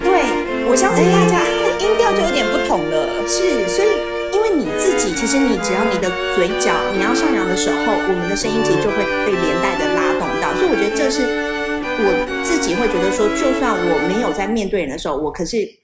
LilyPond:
<<
  \new Staff \with { instrumentName = "violin" } { \time 4/4 \tempo 4 = 132 ais'4 c''2 d''4 | dis''4 f''4 d''2~ | d''2~ d''16 dis''8 f''8 fis''8.~ | fis''16 f''4 fis''4 g''4.~ g''16~ |
g''16 fis''4.~ fis''16 g''8 a''4 g''8~ | g''8 a''2 g''4.~ | g''8 fis''4. g''4 fis''4 | g''8 fis''8 e''4 fis''2 | }
  \new Staff \with { instrumentName = "violin" } { \time 4/4 f'4. g'8 a'4 ais'4~ | ais'4 c''4 ais'2~ | ais'2~ ais'16 gis'4 ais'8.~ | ais'16 b'4 cis''4 d''4 a'8.~ |
a'2~ a'8 d''8. c''16 b'8~ | b'8 e''4 d''8 c''8 b'4 a'8~ | a'2 b'4 fis'4 | b'4. a'2~ a'8 | }
  \new Staff \with { instrumentName = "viola" } { \time 4/4 d'4 c'4 f'2 | g'4 f'2.~ | f'2~ f'16 dis'4 cis'8.~ | cis'16 gis'4 fis'2 e'8.~ |
e'8 d'2 fis'4 g'8~ | g'4. fis'4 g'8 fis'8 e'8 | cis'8 d'2~ d'8 cis'4 | d'4 e'4 d'2 | }
  \new Staff \with { instrumentName = "cello" } { \time 4/4 ais4 a4 f4 ais4 | a8 g8 a4 ais2~ | ais2~ ais16 b4 ais8.~ | ais16 gis4 ais4 b4 cis'8.~ |
cis'16 d'2~ d'16 d4 e'8 | d'8 c'4 d'4 e'8 d'8 cis'8 | a8 d'4. b4 ais4 | b4 cis'4 d'2 | }
>>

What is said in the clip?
对，我相信大家音调就有点不同了。是，所以因为你自己，其实你只要你的嘴角你要上扬的时候，我们的声音其实就会被连带的拉动到。所以我觉得这是我自己会觉得说，就算我没有在面对人的时候，我可是